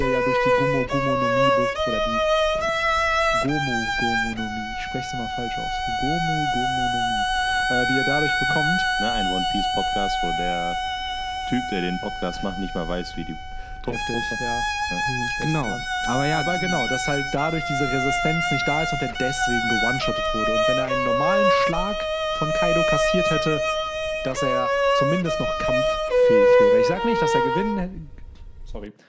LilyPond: \new Staff \with { instrumentName = "violin" } { \time 4/4 \tempo 4 = 69 b'4 cis''4 dis''4 e''4 | g''4 fis''2.~ | fis''1~ | fis''1 |
gis''2 fis''2 | f''2 fis''4 dis''4 | cis''4 dis''2. | cis''4 dis''4 b'4 ais'4 | }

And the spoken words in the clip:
er ja durch die Gumo-Gumonomie oder die Gomu-Gomonomie, ich spreche es immer falsch aus, Gomu-Gomonomie, äh, die er dadurch bekommt. Ne, ein One Piece Podcast, wo der Typ, der den Podcast macht, nicht mal weiß, wie die Heftig, Frucht- ja. genau. dran. Aber ja, Aber genau, dass halt dadurch diese Resistenz nicht da ist und er deswegen gewone-shottet wurde. Und wenn er einen normalen Schlag von Kaido kassiert hätte, dass er zumindest noch kampffähig wäre. Ich sage nicht, dass er gewinnen hätte. Sorry.